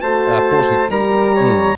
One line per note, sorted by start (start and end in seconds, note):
0.00 0.89 A3
0.00 0.88 F#4
0.00 0.90 C5
0.00 0.89 A5
0.89 1.75 G3
0.89 1.75 G4
0.89 1.34 A#4
0.89 1.75 A#5
1.34 1.75 C#5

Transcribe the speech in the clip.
ää, positiivinen. Mm.